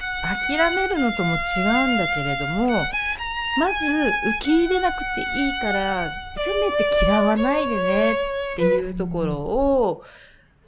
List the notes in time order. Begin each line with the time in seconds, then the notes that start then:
0.00 F#5
0.95 F5
2.68 F#5
2.92 G#5
3.18 A#5
3.67 G#5
4.44 F#5
6.36 D5
7.36 C#5
8.58 B4